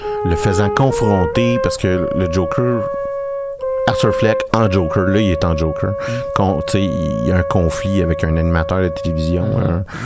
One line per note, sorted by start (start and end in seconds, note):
0.00 0.88 G#4
0.88 1.33 A#4
1.33 1.77 C5
1.80 3.59 C#5
3.59 4.48 C5
4.50 9.86 C#5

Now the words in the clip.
le faisant confronter, parce que le Joker, Arthur Fleck en Joker, là, il est en Joker. Sais, il y a un conflit avec un animateur de télévision, un,